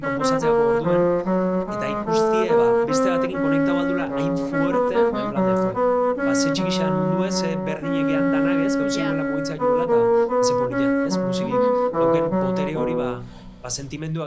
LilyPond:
\new Staff \with { instrumentName = "bassoon" } { \time 4/4 \tempo 4 = 146 cis'8 c'8 ais4 f4 fis4 | gis4 a4 ais4 c'4 | cis'2 cis4 cis'8 b8 | ais8 gis8 fis4 b4 cis'4 |
fis2. cis'4~ | cis'2.~ cis'16 b8. | ais4 b4 cis'4 fis4 | b4 e4 fis4 b,4 | }